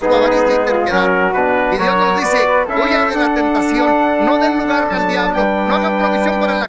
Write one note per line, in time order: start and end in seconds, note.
0.01 0.45 G#2
0.01 0.88 B3
0.01 0.68 D#4
0.01 0.90 G#4
0.45 0.89 G#3
0.68 0.90 F4
0.88 1.34 F#3
0.88 1.33 C#4
0.88 1.77 F#4
0.88 1.33 A#4
1.33 1.78 B2
1.33 1.78 D4
1.33 1.77 B4
1.77 2.21 F#3
1.77 2.67 F#4
1.77 2.21 A#4
1.77 2.20 C#5
2.20 2.66 B3
2.20 2.65 B4
2.20 2.64 D5
2.65 3.12 C#4
2.65 3.12 E4
2.65 5.32 A4
2.65 3.13 E5
3.12 6.65 D4
3.12 4.90 D4
3.12 4.89 F#5
4.89 5.35 F#3
4.89 5.33 A5
5.34 6.65 G3
5.34 6.65 B4
5.34 6.65 G5